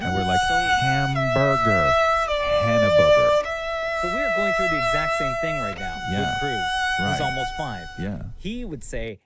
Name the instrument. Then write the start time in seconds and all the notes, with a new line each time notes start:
violin
0.00 F#5
1.14 E5
2.27 D5
3.44 E5
5.77 F#5